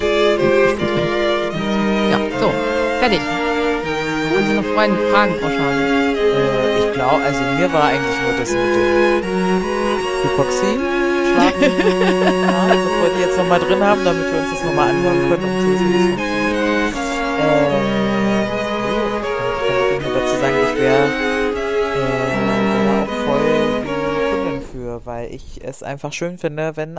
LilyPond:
<<
  \new Staff \with { instrumentName = "violin" } { \time 4/4 \tempo 4 = 78 d''8 c''8 d''4 dis''4 f''4~ | f''4 g''4 c''4 f''4 | dis''4 f''4 fis''4 gis''4 | ais''2 gis''4 ais''4~ |
ais''2 gis''2 | ais''4 gis''8 fis''8 f''4 dis''4~ | dis''4 cis''4 dis''8 e''8 fis''4 | e''2 dis''4 cis''4 | }
  \new Staff \with { instrumentName = "violin" } { \time 4/4 gis'8 g'8 f'4 ais'4 c''4 | ais'2 gis'2~ | gis'2 ais'4 b'4 | ais'8 b'8 cis''2.~ |
cis''1~ | cis''4 c''4 cis''2 | b'4 ais'4 fis'8 gis'8 a'8 gis'8~ | gis'4 ais'4 b'4 ais'4 | }
  \new Staff \with { instrumentName = "viola" } { \time 4/4 f'4 ais'4 dis'2 | d'4 dis'2 cis'4 | gis4 cis'2 f'4 | fis'2 f'4 fis'4~ |
fis'2. f'4 | fis'8 f'8 dis'4 cis'4 ais'4 | gis'4. fis'8 dis'2 | cis'2 b4 cis'4 | }
  \new Staff \with { instrumentName = "cello" } { \time 4/4 gis2 g4 a4 | ais4 dis4 gis4 cis'4 | c'4 cis'4 ais4 gis4 | fis8 gis8 ais8 b8 cis'4 fis4~ |
fis8. gis16 ais8 b8 cis'4 cis4 | fis4 gis4 ais4 g4 | gis4 ais4 b4 c'4 | cis'4 g4 gis4 ais4 | }
>>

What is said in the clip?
nee, ich finde es eigentlich angemessen. Ja, so fertig. Haben Sie noch Freuden, Fragen, Frau Schalow? Äh, ich glaube, also mir war eigentlich nur das mit dem Hypoxie. Ja, das wollte ich jetzt nochmal drin haben, damit wir uns das nochmal anhören können, um zu wissen, wie es funktioniert. Ähm, nee, und ich kann, ich kann wirklich nur dazu sagen, ich wäre äh, wär da auch voll die Kundin für, weil ich es einfach schön finde, wenn